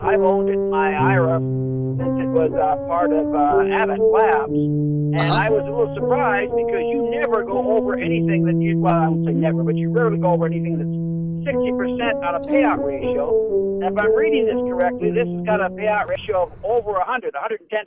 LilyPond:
\new Staff \with { instrumentName = "tuba" } { \time 4/4 \tempo 4 = 120 g2 c2 | c'4 cis'4 d'4 g4 | a4 d2 cis'4 | b4 ais2 b4 |
e1~ | e2. b4 | cis'4 d'8 cis'8 b8 a8 g4 | a4 b4 f4 fis4 | }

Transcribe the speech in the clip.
I've owned it in my IRA since it was uh, part of uh, Abbott Labs, and uh-huh. I was a little surprised because you never go over anything that you well, I won't say never, but you rarely go over anything that's sixty percent on a payout ratio. If I'm reading this correctly, this has got a payout ratio of over 100, 110